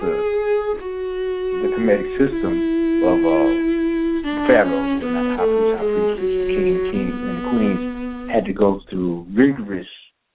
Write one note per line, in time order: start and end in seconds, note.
0.00 0.77 G#4
0.80 2.31 F#4
2.31 4.23 E4
4.23 4.61 D4
4.61 5.00 C#4
5.01 5.38 B3
5.38 5.77 A3
5.78 6.16 G#3
6.17 6.93 F#3
6.93 8.47 B3